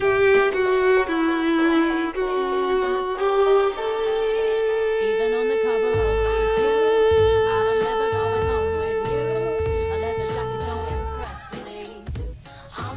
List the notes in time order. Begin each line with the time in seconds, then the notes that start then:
0.00 G4
0.53 F#4
1.07 E4
2.14 F#4
3.19 G4
3.76 A4